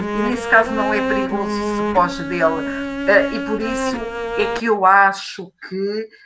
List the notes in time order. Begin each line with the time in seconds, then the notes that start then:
0.00 G#3
0.32 A#3
0.65 C4
1.30 G#3
1.98 C#4
3.61 C4
3.96 A#3